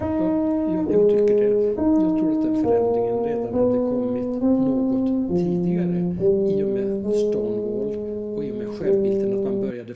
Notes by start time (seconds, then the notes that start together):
0.00 D#4
0.88 G#3
1.77 D#4
2.63 A#3
3.53 B3
4.40 C4
5.29 F3
6.19 G3
7.03 G#3
8.83 G3